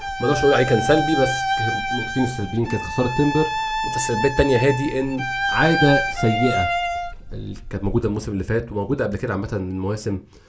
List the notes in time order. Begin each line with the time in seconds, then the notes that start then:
0.00 G5
2.65 A5
5.17 G5
6.16 F5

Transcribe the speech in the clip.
ما أقدرش أقول عليه كان سلبي بس كان نقطتين السلبيين كانت خسارة تمبر النقطه السلبيه التانية هادي إن عادة سيئة اللي كانت موجودة الموسم اللي فات وموجودة قبل كده عامة المواسم